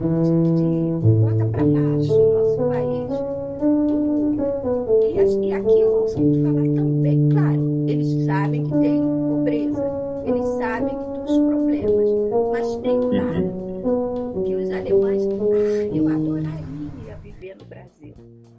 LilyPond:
\new Staff \with { instrumentName = "tuba" } { \time 4/4 \tempo 4 = 117 e2 a,4 d4 | a4 b4 cis'4 d'4~ | d'8 cis'8 b8 a8 g4 a4 | d1~ |
d4 d'2 cis'4 | b4 cis'4 d'4 gis4 | ais4 b4 fis4 b4 | fis4 g4 gis4 dis4 | }